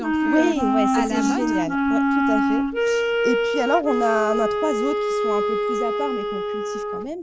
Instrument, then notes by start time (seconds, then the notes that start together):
clarinet
0.00 D#4
0.54 C4
1.10 C#4
1.37 D#4
1.66 C#4
2.72 A#4
3.83 G#4